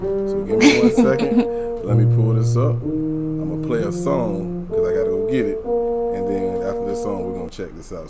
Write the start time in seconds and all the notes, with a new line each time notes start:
0.00 G3
0.49 A3
0.92 A#3
1.87 A#2
2.83 D#3
3.75 F3
4.69 A3
5.64 A#3